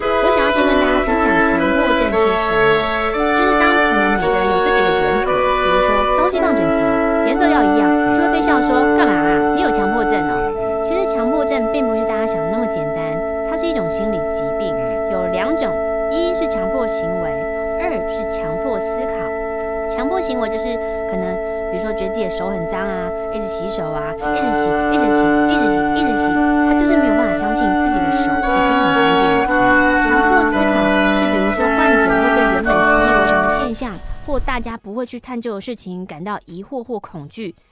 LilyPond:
<<
  \new Staff \with { instrumentName = "flute" } { \time 4/4 \tempo 4 = 57 e''2. fis''4~ | fis''4 d''4 e''4 fis''4~ | fis''2 e''2~ | e''1~ |
e''1~ | e''2. fis''4~ | fis''4. e''8 fis''2~ | fis''4 e''2 d''4 | }
  \new Staff \with { instrumentName = "oboe" } { \time 4/4 b'4 a'8 b'8 cis''4 d''4 | cis''4 b'4 a'2~ | a'1~ | a'1~ |
a'1~ | a'1~ | a'2. cis''4 | fis'4 b'4 a'8 g'8 fis'4 | }
  \new Staff \with { instrumentName = "clarinet" } { \time 4/4 gis'8 fis'8 e'4 a'2 | fis'2 e'4 d'4~ | d'2 cis'2~ | cis'1~ |
cis'1~ | cis'2. d'4~ | d'2. cis'4 | d'2 cis'4 a4 | }
  \new Staff \with { instrumentName = "bassoon" } { \time 4/4 e'8 d'8 cis'4 a4 d'4 | ais4 b4 cis'4 d'4 | d2 a2~ | a1~ |
a1~ | a2. d4~ | d4 d'4. cis'8 b8 ais8 | b8 a8 g4 a4 d4 | }
>>